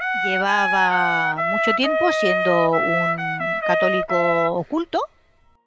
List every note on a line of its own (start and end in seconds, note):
0.00 0.45 F#5
0.47 0.90 G#5
0.90 1.35 F#5
1.36 1.81 E5
1.83 2.71 D#5
2.71 3.17 E5
3.17 3.39 F#5
3.39 3.61 E5
3.61 4.06 D#5
4.08 4.54 E5